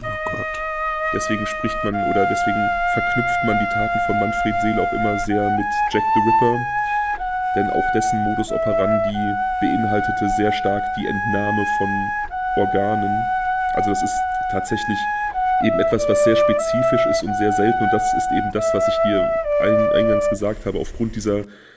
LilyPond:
\new Staff \with { instrumentName = "flute" } { \time 4/4 \tempo 4 = 94 dis''2. f''4~ | f''1~ | f''16 fis''8 gis''8 a''4 gis''4 fis''8.~ | fis''4~ fis''16 e''4 fis''4.~ fis''16~ |
fis''4~ fis''16 gis''2 fis''8.~ | fis''2. gis''4 | fis''8 e''8 d''4 e''4 fis''4~ | fis''4 e''4. d''4. | }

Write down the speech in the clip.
Oh Gott. Deswegen spricht man oder deswegen verknüpft man die Taten von Manfred Seel auch immer sehr mit Jack the Ripper, denn auch dessen Modus operandi beinhaltete sehr stark die Entnahme von Organen. Also das ist tatsächlich eben etwas, was sehr spezifisch ist und sehr selten. Und das ist eben das, was ich dir ein, eingangs gesagt habe. Aufgrund dieser